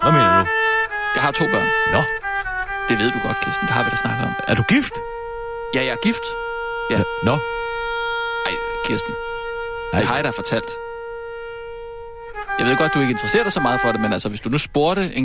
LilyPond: \new Staff \with { instrumentName = "oboe" } { \time 4/4 \tempo 4 = 135 e'4 a'4 gis'4 a'4~ | a'4 g'8 fis'8 g'2~ | g'2. ais'4~ | ais'1~ |
ais'1~ | ais'1~ | ais'2.~ ais'8. gis'16 | g'4. gis'4 g'4. | }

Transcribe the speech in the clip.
Hvad mener du? Jeg har to børn. Nå, Det ved du godt, Kirsten. Det har vi da snakket om. er du gift? Ja, jeg er gift. Ja. Nå, Ej, Kirsten. Ej. Det har jeg da fortalt. Jeg ved godt, du ikke interesserer dig så meget for det, men altså, hvis du nu spurgte en